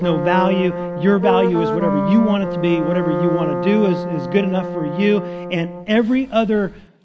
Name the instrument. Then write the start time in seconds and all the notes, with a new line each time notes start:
bassoon
0.00 F3
1.20 A#3
1.52 A3
1.78 G3
2.41 F3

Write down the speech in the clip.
no value. Your value is whatever you want it to be. Whatever you want to do is, is good enough for you. And every other